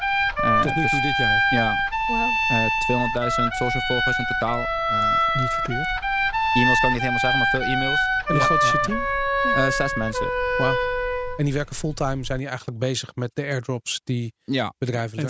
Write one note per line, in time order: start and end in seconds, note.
0.00 0.32 G5
0.36 0.65 D5
0.65 1.91 G5
1.91 3.17 A5
3.20 3.50 E5
3.50 4.45 F#5
4.46 5.69 E5
5.69 6.00 F#5
6.01 6.32 G5
6.32 6.95 A5
6.98 7.59 G5
7.59 8.22 F#5
8.26 8.89 D5
8.89 10.13 C#5
10.13 11.39 B4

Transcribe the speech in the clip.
Eh, Tot nu dus, toe dit jaar. Ja, eh 200.000 social volgers in totaal. Eh, Niet verkeerd. e-mails kan ik niet helemaal zeggen, maar veel e-mails. En hoe Ja, groot is ja, je team? Eh, zes mensen. En die werken fulltime, zijn die eigenlijk bezig met de airdrops die Ja, bedrijven En